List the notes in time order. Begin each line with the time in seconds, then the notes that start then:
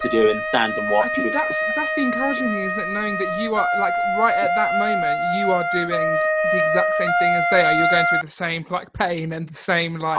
0.00 D#5
3.56 F5
5.90 D#5
7.06 F5